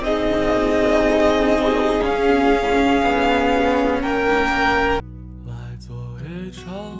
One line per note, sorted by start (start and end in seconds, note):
0.00 2.00 C4
0.00 2.02 D#4
0.00 4.01 G#4
0.00 2.03 D#5
2.01 3.01 C#4
2.01 5.00 C#4
2.01 4.02 F5
3.02 4.02 B3
4.01 5.00 A#3
4.01 5.00 A#4
4.01 5.00 G5